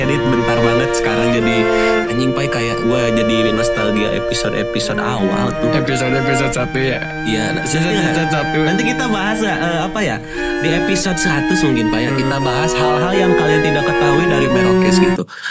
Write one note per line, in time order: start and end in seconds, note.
0.00 0.69 A#2
0.00 5.18 F4
0.00 1.38 A#4
0.00 1.04 D5
0.69 1.35 A#3
1.05 1.39 D#5
1.35 2.04 A3
1.35 2.06 C5
1.35 2.06 F5
2.05 4.81 A#3
2.05 12.40 A#4
2.05 5.17 D5
4.82 5.17 G#3
5.18 5.51 G3
5.18 6.20 D#4
5.18 5.87 D#5
5.51 5.85 D#3
5.86 6.55 A#3
5.86 6.56 F5
6.20 6.55 D4
6.55 10.35 D#3
6.55 10.33 D#4
6.55 10.34 G5
10.33 11.03 D4
10.33 11.02 F4
10.33 11.03 G#5
11.03 12.06 D#4
11.03 12.40 D#4
11.03 11.36 G5
11.36 11.71 G#5
11.75 13.12 A#5
12.08 12.42 C#4
12.40 13.79 B3
12.40 13.09 F#4
12.40 13.10 D#5
13.10 13.45 F4
13.10 13.80 G#4
13.10 14.48 G#5
13.48 13.79 D#4
13.79 14.13 A#3
13.79 14.48 F4
13.79 15.16 C#5
14.15 14.50 G#3
14.48 15.16 F#3
14.48 14.83 F#4
14.48 15.16 A#5
14.84 15.16 F4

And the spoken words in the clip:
ngedit bentar banget sekarang jadi anjing pai kayak gua jadi nostalgia episode-episode awal tuh. Episode-episode satu ya Iya, nah, Season- nanti, season satu. nanti kita bahas ya eh, apa ya di episode 100 mungkin Pak ya Hmm. kita bahas hal-hal yang kalian tidak ketahui dari Merokes gitu.